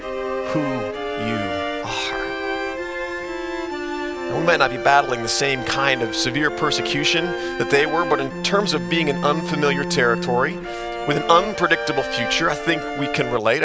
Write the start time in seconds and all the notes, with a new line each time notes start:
0.00 C4 G4 C5 D#5
0.47 G#4
0.92 D4 D5 F5
1.40 A#4
1.84 E4 G4 C5 G5
2.75 F4 A5
3.25 E4
3.70 D4 D5
4.15 C4
4.63 A#3 G5
5.55 E4 C5
6.45 A3 F4 F5
6.93 A#3 G5
7.41 C4
7.83 E4
8.29 F3 F4 A5
10.63 A#3 D5 F5
11.07 A3
11.51 A#3 A#4 G5
11.97 C4
12.45 D4 A4 F5